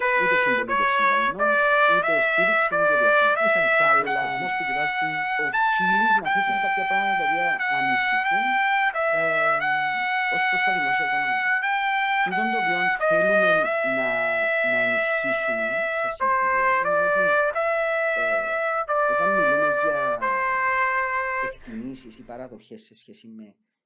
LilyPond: \new Staff \with { instrumentName = "trumpet" } { \time 4/4 \tempo 4 = 89 b'4 cis''4 d''4 e''4 | d''4 e''4 fis''2~ | fis''16 a''4 g''2 fis''8.~ | fis''16 g''4 e''4 fis''4.~ fis''16~ |
fis''4~ fis''16 g''4 fis''4 dis''8.~ | dis''16 e''2.~ e''8. | c''4 d''4 e''2 | d''2 c''2 | }